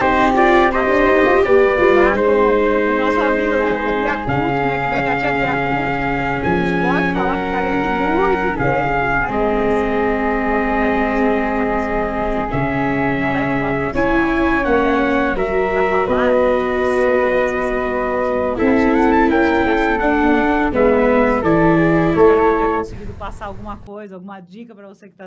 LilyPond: <<
  \new Staff \with { instrumentName = "trumpet" } { \time 4/4 \tempo 4 = 84 c''8 d''8 dis''4 d''4 c''4~ | c''2 f''2~ | f''4 gis''4 fis''2 | f''4 dis''2.~ |
dis''4. e''2 gis''8~ | gis''8 fis''4 e''4 dis''4.~ | dis''2 e''8 fis''16 a''16 g''4 | fis''4 e''4 d''4 cis''4 | }
  \new Staff \with { instrumentName = "flute" } { \time 4/4 g'4 c''4 b'4 c''4~ | c''4 gis'2.~ | gis'2 ais'2 | gis'1~ |
gis'2.~ gis'8 cis''8~ | cis''4. ais'4 b'4.~ | b'2 a'4 ais'8 a'8~ | a'4 b'4 a'8 gis'8 a'4 | }
  \new Staff \with { instrumentName = "viola" } { \time 4/4 dis'8 f'8 g'4. f'8 dis'4~ | dis'2 cis'2~ | cis'1~ | cis'4 c'2.~ |
c'4. cis'2 e'8~ | e'8 cis'4 fis'2~ fis'8~ | fis'2 e'2 | d'4 b4 e'2 | }
  \new Staff \with { instrumentName = "tuba" } { \time 4/4 c'4~ c'16 d'16 dis'16 f'16 g'8 g8 gis4~ | gis2 cis2~ | cis4 f4 fis2 | cis4 gis2.~ |
gis4. cis2 cis'8~ | cis'8 ais4 fis4 b4.~ | b2 c'4 cis'4 | d'4 gis4 e4 a4 | }
>>